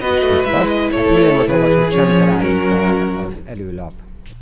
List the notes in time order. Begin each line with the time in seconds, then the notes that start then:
0.00 B3 F#4 B4 D#5
0.21 A3
0.44 G#3 E4 E5
0.67 D#5
0.91 A3 A4 C#5
1.47 E3 G#4 B4
1.90 F3 C#4 C#5
2.39 F#3 F#4 A#4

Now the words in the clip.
és luszpasz. Tehát új olvasót sem találunk a, az előlap